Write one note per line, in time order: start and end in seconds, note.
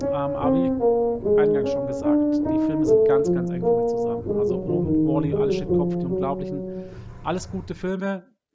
0.00 0.41 C#4
0.42 0.79 C4
0.79 1.20 A#3
1.24 1.63 G#3
1.63 2.02 C#4
2.02 2.43 D4
2.45 2.85 D#4
2.87 3.24 A3
3.24 3.62 F3
3.62 4.23 A#3
4.27 4.47 G#3
4.47 4.67 F#3
4.68 4.84 F3
4.84 5.25 D#3
5.31 5.46 G#3
5.46 5.66 F#3
5.68 6.08 F3
6.08 6.89 F#3